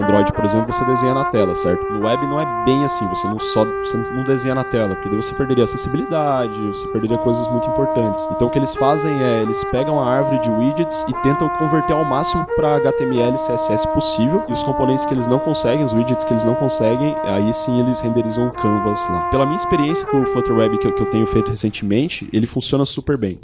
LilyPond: \new Staff \with { instrumentName = "trombone" } { \time 4/4 \tempo 4 = 89 d'8 dis'8 f'4 g'4 f'4~ | f'4 g'2.~ | g'2~ g'8 dis'4.~ | dis'4 gis'4 g'8 dis'4.~ |
dis'8 f'2 ais'4 dis'8~ | dis'4. d'4 dis'4.~ | dis'2.~ dis'8 f'8~ | f'4. g'16 gis'16 g'2 | }